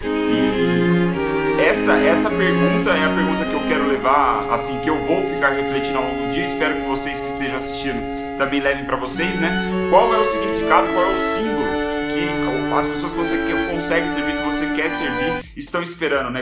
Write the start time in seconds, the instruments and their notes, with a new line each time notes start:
0.01 cello G#3, viola C4, violin D#4 G#4
0.31 cello G3
0.56 cello F3, violin F4
0.84 viola C#4
1.13 cello D#3, violin G4 A#4
1.69 cello G#2, viola C4, violin D#4 G#4
2.27 cello F3, viola C#4, violin G#4 C#5
2.86 cello F#3, violin A#4 D#5
3.42 cello G#3, viola C4, violin G#4
3.99 cello C#3, viola C#4, violin F5
9.12 cello F#3, violin A4 F#5
9.70 viola F#4, violin C#5
10.02 cello G#3
10.26 cello A3, viola E4
10.60 violin D5
10.83 cello C#4, violin E5
11.42 viola D4, cello D4, violin F#5
12.01 cello D3
13.12 cello C#4, viola E4, violin G5
13.69 viola D4, cello D4, violin F#5
14.84 cello B3, violin B4 G5